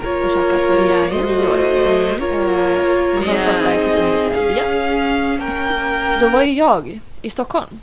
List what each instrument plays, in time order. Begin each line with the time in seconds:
0.00 cello A#3, viola F4, violin A#4 C#5
1.08 cello A3, viola F#4, violin C5 D#5
2.17 cello A#3, viola F4, violin A#4 C#5
3.22 cello C4, viola D#4, violin G#4 D#5
4.32 cello C#4, viola C#4, violin F5
5.38 cello A#3, violin A#4 G5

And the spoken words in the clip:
och käkade på mi- Jajamän. nyår. Mm. Eh, och han satt där i sitt underställ. Ja. Då var ju jag i Stockholm.